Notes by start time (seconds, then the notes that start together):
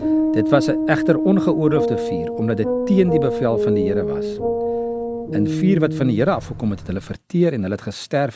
0.00 D#4
1.74 A#3
2.62 B3
3.07 A#3
3.49 G#3
4.39 A#3
5.27 D#3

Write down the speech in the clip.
Dit was 'n egter ongeoorloofde vuur omdat dit teen die bevel van die Here was. 'n Vuur wat van die Here afgekom het, het hulle verteer en hulle het gesterf